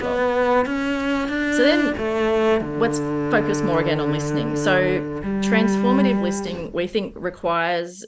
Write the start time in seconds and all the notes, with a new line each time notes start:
0.00 B3
0.65 C#4
1.28 D4
1.97 A3
2.61 D3
5.23 G3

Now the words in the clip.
well. So then let's focus more again on listening. So transformative listening we think requires